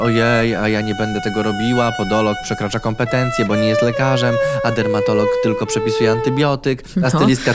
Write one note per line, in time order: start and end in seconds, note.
0.00 0.43 E5
0.47 3.05 F#5
3.05 3.49 E5
3.50 3.92 D5
3.92 4.79 C#5
4.79 5.64 B4
5.64 6.51 A4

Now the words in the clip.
ojej, a ja nie będę tego robiła, podolog przekracza kompetencje, bo nie jest lekarzem, a dermatolog tylko przepisuje antybiotyk, a No, stylistka